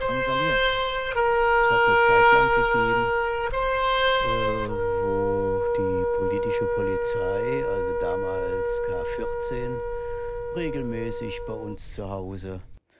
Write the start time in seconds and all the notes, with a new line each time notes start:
0.00 C5
1.14 A#4
3.52 C5
4.68 A#4